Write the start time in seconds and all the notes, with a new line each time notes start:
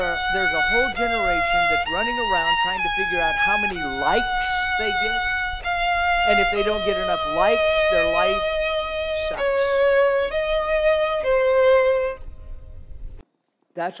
0.00 F#5
0.95 F5
1.85 A#5
2.77 G#5
3.75 F#5
5.63 F5
6.55 D#5
9.37 C#5
10.30 D#5
11.23 C5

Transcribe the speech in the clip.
are, there's a whole generation that's running around trying to figure out how many likes they get? And if they don't get enough likes, their life sucks. That's